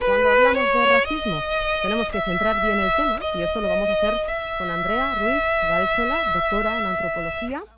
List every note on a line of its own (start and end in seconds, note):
0.00 0.54 B4
0.54 1.04 C#5
1.04 2.11 D#5
2.12 3.19 E5
3.20 4.27 D#5
4.27 7.49 E5